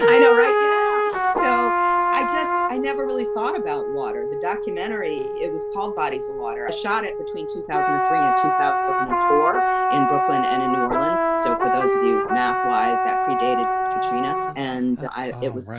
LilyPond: \new Staff \with { instrumentName = "trombone" } { \time 4/4 \tempo 4 = 132 ais'4 gis'4. fis'8 f'4~ | f'2 gis'2~ | gis'1~ | gis'1~ |
gis'4 fis'2. | f'4 fis'2. | e'4. fis'8 g'4 fis'4~ | fis'1 | }